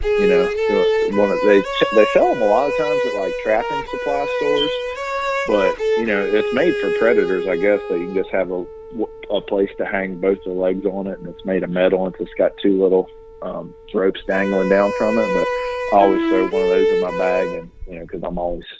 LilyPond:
\new Staff \with { instrumentName = "violin" } { \time 4/4 \tempo 4 = 109 gis'4 a'4 b'4 cis''4 | b'2~ b'8 ais'8 b'4~ | b'4 cis''4 b'8 a'8 gis'4~ | gis'2. a'4~ |
a'1~ | a'1~ | a'2 b'2~ | b'4 e'4 a'4 b'4 | }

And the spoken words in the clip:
you know one of they they sell them a lot of times at like trapping supply stores. But you know, it's made for predators. I guess that you can just have a a place to hang both the legs on it, and it's made of metal. And it's got two little um, ropes dangling down from it. But I always throw one of those in my bag, and you know, because I'm always